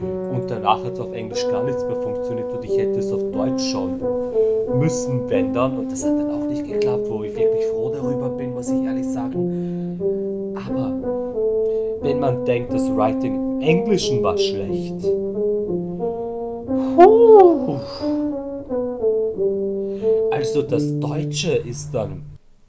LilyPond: \new Staff \with { instrumentName = "tuba" } { \time 4/4 \tempo 4 = 90 fis2 b2 | g4 c'4 b8 a8 b4 | c'4 d'4 gis4 a4 | b4 c'4 f4 g4 |
c'8 b8 a4 b4 c'4~ | c'8 ais8 gis8 g8 f8 g8 gis8 f8 | ais4 c'4 cis'4 d'8 cis'8 | b8 a8 g4 a4 d4 | }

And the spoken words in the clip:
Und danach hat es auf Englisch gar nichts mehr funktioniert und ich hätte es auf Deutsch schauen müssen, wenn dann. Und das hat dann auch nicht geklappt, wo ich wirklich froh darüber bin, muss ich ehrlich sagen. Aber wenn man denkt, das Writing im Englischen war schlecht. Puh. Also das Deutsche ist dann